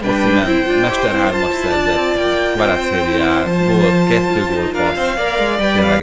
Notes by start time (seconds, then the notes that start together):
0.00 G3 D4 B4 G5
0.45 C4 E4 C5
0.65 D4 F4
0.87 E4 G4
1.05 C4
1.11 E4
1.29 F4 A5
1.52 E4
1.70 D4 D5
1.94 C4
2.15 A#3 G5
2.59 C4 C5
3.06 E4
3.44 F3 F4 A5
4.30 F4
4.55 D#4
4.72 D4 A#4 F5
4.95 C4 C5
5.16 A#3 A#4 D5
5.38 G#3
5.59 G3 B4 G5
5.82 F5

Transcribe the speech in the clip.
Osimen mesterhármas szerzett, Kvaratskhelia gól, kettő gól passz, tényleg